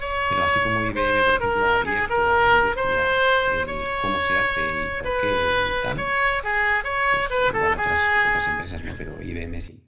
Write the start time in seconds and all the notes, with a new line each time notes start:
0.00 C#5
0.95 C5
1.40 A#4
1.85 G#4
2.09 A#4
2.76 C5
3.67 C#5
5.04 B4
5.97 C#5
6.43 G#4
6.83 C#5
7.29 B4
7.53 A4
7.77 G#4